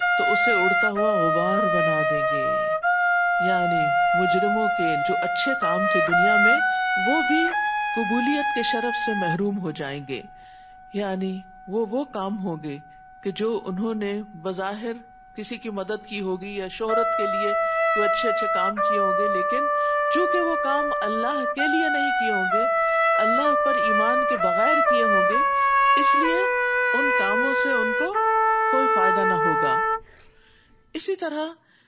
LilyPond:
\new Staff \with { instrumentName = "trumpet" } { \time 4/4 \tempo 4 = 64 f''4 dis''2 f''4~ | f''2 dis''8 f''8 fis''4 | gis''2 fis''2~ | fis''1~ |
fis''2 e''2 | d''2. fis''4 | e''4 d''4 e''8 d''8 cis''4 | b'2 a'2 | }